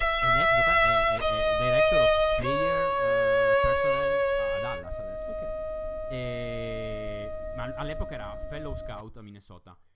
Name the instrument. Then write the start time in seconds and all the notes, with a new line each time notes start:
violin
0.00 E5
1.20 D#5
2.43 C#5
4.83 D#5